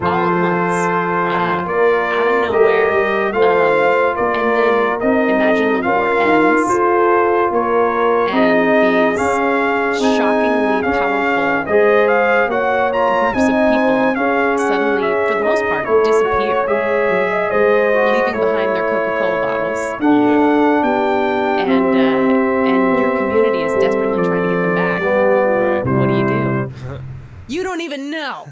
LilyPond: <<
  \new Staff \with { instrumentName = "trumpet" } { \time 4/4 \tempo 4 = 72 c''2 d''4 dis''4 | f''4 d''4 dis''4 f''4 | c''4 cis''4 dis''4 f''4 | gis''4 f''4 dis''8 f''8 fis''8 ais''8 |
gis''4 f''8 fis''8 e''8 dis''8 cis''4 | e''4 dis''4 cis''2 | fis''4 g''4 e''2~ | e''4 d''2 c''4 | }
  \new Staff \with { instrumentName = "horn" } { \time 4/4 a'2 ais'2 | c''4 ais'4. a'8 ais'4 | a'4 ais'4 gis'2~ | gis'2 c''4 cis''4 |
dis''8 c''8 gis'2 a'8 cis''8~ | cis''8. dis''16 c''4 cis''2 | a'4 g'2. | a'2 g'8 f'8 e'4 | }
  \new Staff \with { instrumentName = "trombone" } { \time 4/4 f'2. g'4 | f'2 dis'4 f'4~ | f'2 dis'4 cis'4 | dis'4 cis'4 gis'4 fis'8 f'8 |
dis'4 cis'4. dis'8 e'8 fis'8 | gis'4. fis'8 e'2 | d'2 c'2~ | c'2 b4 g4 | }
  \new Staff \with { instrumentName = "tuba" } { \time 4/4 f2 ais4 a8 g8 | a4 ais4 c'4 cis'8 dis'8 | f'4 ais4 c'4 cis'4 | c'4 cis'4 gis4 ais4 |
c'4 cis'2 a4 | gis8 fis8 gis4 a2 | d'4 b4 c'4. b8 | a8 g8 f4 g4 c4 | }
>>